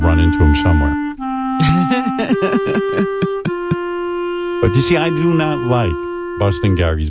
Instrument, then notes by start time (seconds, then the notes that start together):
clarinet
0.00 D4
1.17 C4
2.29 G4
3.44 F4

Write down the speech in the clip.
run into him somewhere. But you see, I do not like busting Gary's